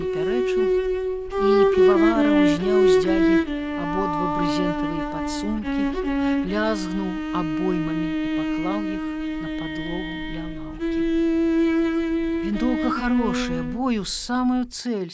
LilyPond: \new Staff \with { instrumentName = "viola" } { \time 4/4 \tempo 4 = 139 fis'2. g'4 | fis'8 e'8 d'4 fis'4 e'4 | d'1~ | d'4 cis'8. fis'16 cis'4 dis'4~ |
dis'1~ | dis'1~ | dis'4 e'2.~ | e'4 dis'4 b2 | }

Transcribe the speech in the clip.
не пярэчыў і півавара ўзняў здзягі абодва брызентавыя падсумкі, лязгнуў абоймамі і паклаў іх на падлогу ля лаўкі. Вінтоўка хорошая, бою самую цэль